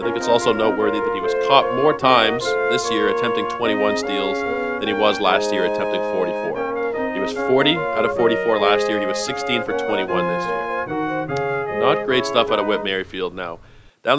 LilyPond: <<
  \new Staff \with { instrumentName = "trumpet" } { \time 4/4 \tempo 4 = 149 ais'2. c''4 | cis''4 dis''4 f''4 cis''4~ | cis''4 dis''4 f''2 | g''4 gis''2.~ |
gis''16 g''8 f''8 dis''4 f''4.~ f''16~ | f''16 dis''2~ dis''8. f''4 | fis''4 gis''2 fis''4 | f''4 dis''4 cis''4 b'4 | }
  \new Staff \with { instrumentName = "horn" } { \time 4/4 f'2 ais'4 c''4~ | c''8 ais'8 a'8 ais'8 c''4 ais'4~ | ais'4 gis'2. | ais'4 c''2.~ |
c''16 ais'4. gis'4. cis''8.~ | cis''4 c''2 cis''8 c''8 | cis''4 c''4 cis''8 c''8 ais'8 c''8 | cis''4 c''4 gis'2 | }
  \new Staff \with { instrumentName = "trombone" } { \time 4/4 cis'8 dis'8 f'8 dis'8 f'2~ | f'4 fis'4 f'2~ | f'4 dis'4 cis'2~ | cis'4 dis'2.~ |
dis'16 cis'4 dis'4 cis'8 dis'8 f'8.~ | f'16 ais'4 gis'2~ gis'8. | cis'8 dis'8 f'2 fis'4 | gis'2 e'4 dis'4 | }
  \new Staff \with { instrumentName = "tuba" } { \time 4/4 ais8 c'8 cis'8 c'8 cis'8 ais8 a4 | ais8 cis'8 c'8 ais8 a4 ais4~ | ais4 c'4 cis'4 b4 | ais4 gis2.~ |
gis16 ais4 c'4 cis'8 c'8 ais8 gis16~ | gis16 fis4 gis4.~ gis16 cis'4 | ais4 f4 ais4 dis4 | cis4 gis4 cis'4 gis4 | }
>>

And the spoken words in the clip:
I think it's also noteworthy that he was caught more times this year attempting 21 steals than he was last year attempting 44. He was 40 out of 44 last year. He was 16 for 21 this year. Not great stuff out of Whit Merrifield now. Down